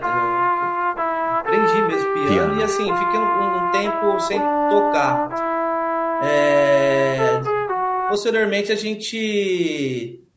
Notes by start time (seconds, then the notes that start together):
0.02 F4
0.96 E4
1.45 A4
1.90 G4
2.88 F4
3.84 E4
4.34 D4
5.30 E4
7.17 A4
7.45 G#4
7.68 F#4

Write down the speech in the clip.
Eu aprendi mesmo piano, Piano. e assim, fiquei um, um tempo sem tocar. É, Posteriormente, a gente